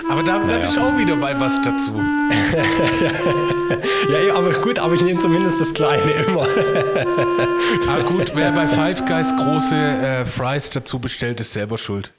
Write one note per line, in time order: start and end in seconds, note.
0.00 0.64 E4
0.64 1.28 D4
1.28 1.92 C#4
1.93 2.54 D4
2.54 3.17 E4
3.17 3.80 F4
3.81 4.77 G4
4.78 5.10 F4
5.12 5.74 E4
5.74 6.38 A4
6.39 7.01 G4
7.01 8.28 F4
8.32 8.94 D4
8.94 10.21 C4